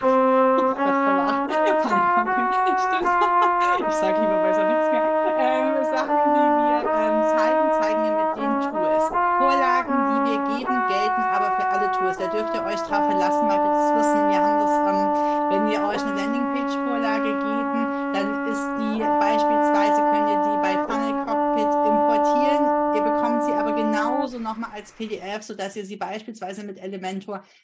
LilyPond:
\new Staff \with { instrumentName = "trombone" } { \time 4/4 \tempo 4 = 79 c'4 cis'4 dis'8 f'8 fis'4 | f'4 dis'2. | d'4 dis'2 cis'8 dis'8 | f'4 cis'4 fis'2 |
e'4 d'2.~ | d'4 cis'2.~ | cis'4 d'2~ d'8 cis'8 | d'1 | }